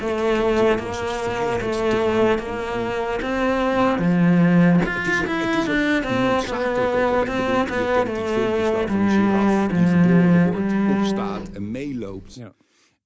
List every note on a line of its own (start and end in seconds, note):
0.00 0.79 A3
0.79 1.60 A#3
1.61 2.38 A3
2.38 3.20 A#3
3.22 3.98 C4
3.98 4.79 F3
4.85 5.26 F4
5.26 5.66 E4
5.66 6.03 D4
6.03 6.43 C4
6.46 7.27 B3
7.27 7.67 C4
7.68 8.06 B3
8.06 8.87 A3
8.88 9.69 G3
9.71 10.52 F3
10.54 11.35 G3